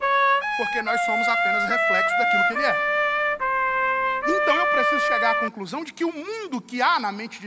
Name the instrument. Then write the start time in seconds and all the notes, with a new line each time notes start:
trumpet
0.00 C#5
0.41 G#5
0.86 F5
1.69 E5
2.10 F5
2.54 D5
3.40 C5
4.22 D5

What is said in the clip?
porque nós somos apenas reflexo daquilo que Ele é. Então eu preciso chegar à conclusão de que o mundo que há na mente de